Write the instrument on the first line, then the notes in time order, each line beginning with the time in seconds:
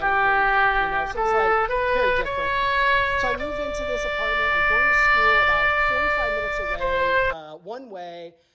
oboe
0.00 G4
1.16 A4
1.69 B4
2.24 C#5
3.39 D5
6.79 C5